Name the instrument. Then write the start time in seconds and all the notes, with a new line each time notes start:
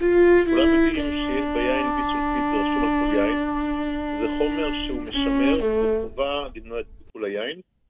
viola
0.00 F4
0.46 E4
0.95 D4
5.14 C#4
5.59 A3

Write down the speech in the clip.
כולם יודעים שיש ביין ביסולפיד, זה רשום על כל יין. זה חומר שהוא משמר והוא חובה למנוע את סיכול היין,